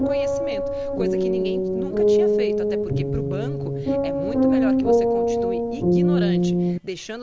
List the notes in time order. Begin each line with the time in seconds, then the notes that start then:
0.00 C#4
0.96 F#3
1.91 G#3
2.89 C#3
3.85 C#4
4.34 C4
4.83 A#3
5.82 F3